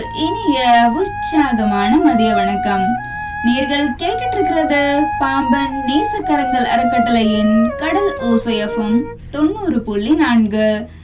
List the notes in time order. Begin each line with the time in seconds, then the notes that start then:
0.00 A#5
0.99 G#5
1.59 F#5
1.98 F5
2.48 F#5
2.97 G#5
3.99 F#5
4.71 G#5
5.20 A#5
5.70 G#5
6.21 F#5
6.68 F5
7.21 D#5
7.69 C#5
8.18 C5
8.44 A#4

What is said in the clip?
இனிய உற்சாகமான மதிய வணக்கம். நேர்கள் கேட்டுட்டு இருக்கிறது பாம்பன் நேசக்கரங்கள் அறக்கட்டளையின் கடல் ஓசையஃபம் தொண்ணூறு புள்ளி நான்கு.